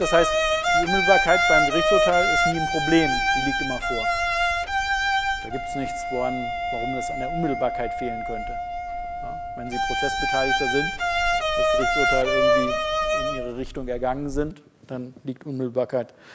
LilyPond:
\new Staff \with { instrumentName = "violin" } { \time 4/4 \tempo 4 = 142 dis''4. f''8 g''4 f''4 | dis''4 f''4 g''2~ | g''4 f''2 g''4~ | g''4 f''2.~ |
f''1~ | f''2. g''4~ | g''2 f''4 dis''4 | f''4 d''4 dis''2 | }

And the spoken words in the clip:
Das heißt, die Unmittelbarkeit beim Gerichtsurteil ist nie ein Problem, die liegt immer vor. Da gibt es nichts, woran, warum das an der Unmittelbarkeit fehlen könnte. Ja, wenn Sie Prozessbeteiligter sind, das Gerichtsurteil irgendwie in Ihre Richtung ergangen sind, dann liegt Unmittelbarkeit